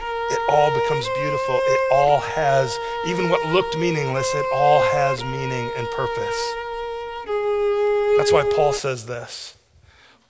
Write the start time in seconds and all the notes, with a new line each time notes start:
0.00 A#4
1.03 C5
2.08 A#4
4.14 C5
5.19 A#4
7.26 G#4